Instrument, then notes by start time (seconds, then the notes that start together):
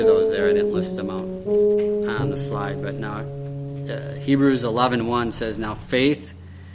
tuba
0.00 A3
0.36 G#3
0.72 F#3
1.45 G#3
2.18 C#3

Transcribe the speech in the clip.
of those there. I didn't list them out on the slide, but now uh, Hebrews 11:1 says, "Now faith